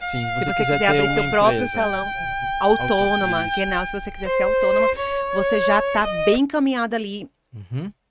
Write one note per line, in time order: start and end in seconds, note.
0.00 1.41 F5
1.43 4.24 G5
4.24 4.95 C5
4.95 6.01 C#5
6.02 6.37 D#5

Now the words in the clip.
Sim, se você, Se você quiser, quiser abrir seu próprio salão autônoma, isso. que não, se você quiser ser autônoma, você já tá bem encaminhada ali, Uhum.